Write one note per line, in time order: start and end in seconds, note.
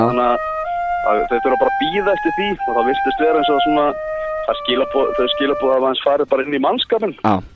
0.00 0.64 D#5
0.64 1.28 F5
1.28 1.90 G5
1.90 2.54 G#5
2.58 3.18 G5
3.18 3.82 F5
3.83 4.47 D#5
4.48 5.74 D5